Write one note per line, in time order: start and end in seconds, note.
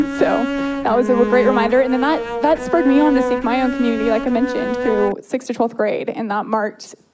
0.00 0.84 C#4
0.86 1.70 G#3
1.70 2.56 A#3
2.57 3.42 B3
3.42 4.27 C#4
4.27 5.12 B3